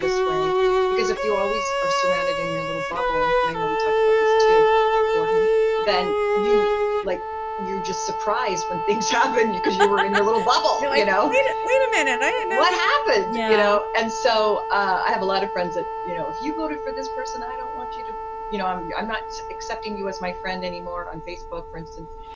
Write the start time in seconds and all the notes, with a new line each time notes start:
0.01 F#4
1.16 C#5
2.96 B4
3.53 A4
5.87 G#4
7.05 A4